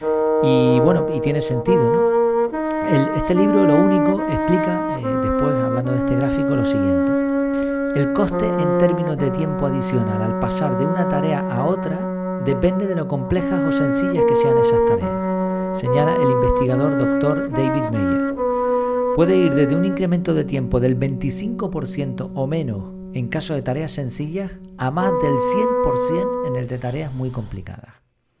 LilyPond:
\new Staff \with { instrumentName = "bassoon" } { \time 4/4 \tempo 4 = 72 dis2 ais4 dis'4 | d'4 dis'4 c'4 cis'4~ | cis'2 f4 fis4~ | fis1 |
cis'4 ais4 fis4 b4 | cis'4 dis'8 cis'8 b4 cis'4 | fis1~ | fis2 b2 | }